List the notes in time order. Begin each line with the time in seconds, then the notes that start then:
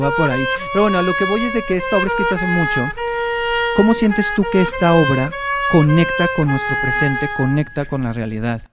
0.00 A#4
0.29 C5
0.58 C#5
1.78 C5
2.06 A#4
2.35 G#4
2.97 A#4
4.09 G#4
4.42 A#4
4.71 C5
5.30 C#5
5.87 C5
6.46 G#4